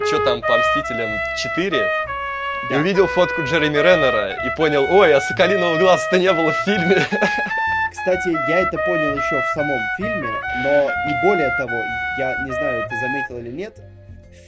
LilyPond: \new Staff \with { instrumentName = "trumpet" } { \time 4/4 \tempo 4 = 144 gis'4 dis''4 e''2 | dis''4 cis''2 b'4~ | b'4 dis''4~ dis''16 fis''16 e''8 fis''4~ | fis''4 dis''2 e''4 |
fis''4 gis''4 a''4 gis''8 fis''8 | e''4 dis''4 e''4 fis''4 | dis''8 cis''8 fis''4 f''2 | fis''2 dis''4 gis''4 | }